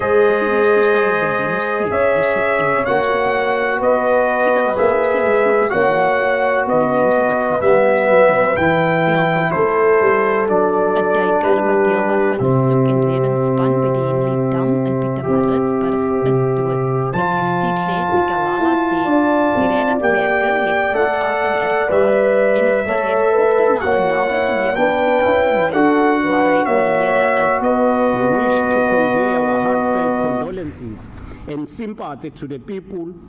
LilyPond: <<
  \new Staff \with { instrumentName = "trumpet" } { \time 4/4 \tempo 4 = 63 dis''2 e''4 fis''4 | dis''4 e''4 fis''4 dis''4 | e''4 g''4 c''4 d''4 | b'4 e''2.~ |
e''2 a''2~ | a''4 g''4 fis''4 e''4~ | e''4 fis''4 g''4 fis''4 | e''4 dis''2. | }
  \new Staff \with { instrumentName = "horn" } { \time 4/4 c''2 cis''2 | b'2 cis''4 b'4~ | b'2 a'2 | g'1 |
c''1 | d''1 | cis''8 b'8 cis''4 b'4 a'8 b'8 | cis''4 b'2. | }
  \new Staff \with { instrumentName = "trombone" } { \time 4/4 gis'2. fis'4~ | fis'4 gis'4 fis'2 | b4 e'2 d'4~ | d'4 c'2. |
g'2 f'2~ | f'4 g'4 a'4 b'4 | a'4 fis'8 e'8 d'8 e'8 fis'4~ | fis'1 | }
  \new Staff \with { instrumentName = "tuba" } { \time 4/4 gis2 cis'4 ais4 | b4 ais8 gis8 ais4 b4 | g8 fis8 e4 a8 g8 fis4 | g4 c2. |
c'4 c4 f4 f'8 e'8 | d'8 c'8 ais4 a4 g4 | a4 ais4 b8 cis'8 d'4 | ais4 b2. | }
>>